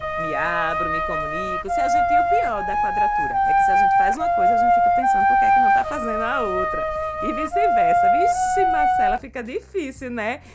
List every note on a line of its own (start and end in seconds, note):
0.00 1.64 D#5
1.67 2.50 F5
2.52 3.32 G#5
3.32 4.15 G5
4.18 5.01 F5
5.02 5.83 G5
5.83 7.50 D#5
7.50 8.33 F5
8.33 9.16 F#5